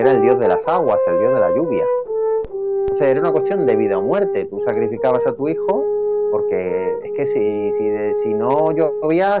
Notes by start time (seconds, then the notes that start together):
0.00 G4
0.42 A4
0.64 B4
0.82 C5
1.63 B4
2.06 A4
2.49 G4
4.52 G#4
4.96 A#4
5.38 G#4
6.62 A#4
7.01 G#4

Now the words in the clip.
era el dios de las aguas, el dios de la lluvia. Entonces era una cuestión de vida o muerte. Tú sacrificabas a tu hijo porque es que si, si, si no llovía